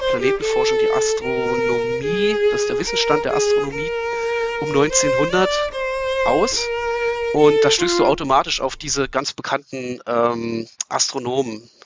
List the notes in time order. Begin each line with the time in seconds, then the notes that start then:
0.00 C5
0.19 G4
0.40 A4
1.20 A#4
2.01 G#4
2.85 A#4
3.29 G#4
3.71 A#4
4.89 C5
5.30 D5
5.72 C5
6.55 A#4
7.36 A4
7.78 F4